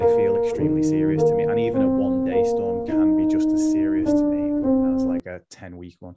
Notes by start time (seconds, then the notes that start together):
0.00 A#3
0.59 D#3
1.17 A#3
1.73 C4
2.31 A#3
2.88 D#4
4.05 D4
4.63 C4